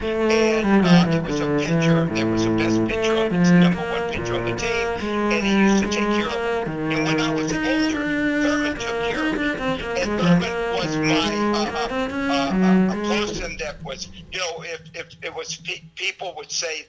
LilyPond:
\new Staff \with { instrumentName = "cello" } { \time 4/4 \tempo 4 = 144 a4. g8 f8 e8 d4 | e4 a,2 a4 | f4 ais4 ais,4 ais4 | gis4 g4 gis4 ais4 |
dis2 dis'4 d'4~ | d'4 ais4 dis'8 d'8 c'8 ais8 | gis8 f8 ais4 dis4 gis4 | ais8 c'8 cis'4 fis4 gis4 | }